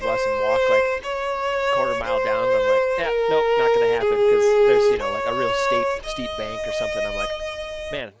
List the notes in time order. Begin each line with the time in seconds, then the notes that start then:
0.00 C5
1.03 C#5
2.05 C5
3.02 A#4
4.00 G#4
5.00 C#5
6.03 D#5